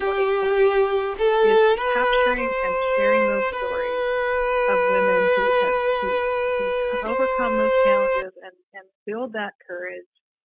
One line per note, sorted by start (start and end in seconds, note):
0.00 1.15 G4
1.18 1.76 A4
1.77 2.36 B4
2.36 3.52 C5
3.52 7.05 B4
7.06 8.22 C5